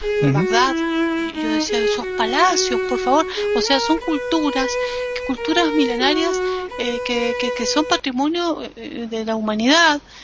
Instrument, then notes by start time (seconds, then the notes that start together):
violin
0.01 G#4
0.35 F#4
0.66 E4
1.33 D#4
1.67 G#4
2.01 F#4
3.34 G#4
3.64 A#4
4.00 B4
5.36 A#4
6.00 F#4
6.70 B4